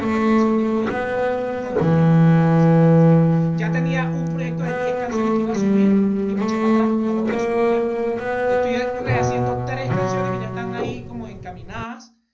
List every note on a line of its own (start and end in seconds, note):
0.00 0.88 A3
0.89 1.77 B3
1.80 4.66 E3
4.66 5.10 B3
5.11 5.52 A3
5.52 6.41 G3
6.41 7.29 A3
7.31 8.19 A#3
8.19 9.07 B3
9.07 9.91 B2
9.91 10.79 F#3